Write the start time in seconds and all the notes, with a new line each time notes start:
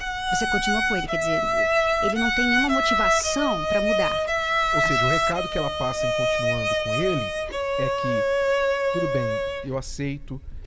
0.00 F#5
1.08 E5
2.15 F#5
2.68 E5
3.22 D#5
4.27 E5
5.35 D#5
7.51 C#5